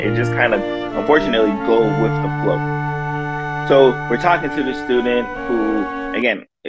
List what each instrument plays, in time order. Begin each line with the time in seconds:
0.00 double bass A#2, viola D4, flute F4, clarinet A#4
0.44 double bass A#3, clarinet D5
0.89 double bass A3, flute A#4, clarinet E5
1.14 double bass G3
1.34 double bass A3, viola C#4, flute A4
1.58 clarinet F5
1.79 double bass D3, viola D4
2.24 clarinet F#5
4.48 double bass D4
4.90 double bass B3, flute B4
5.33 double bass A#3, viola C#4, flute C#5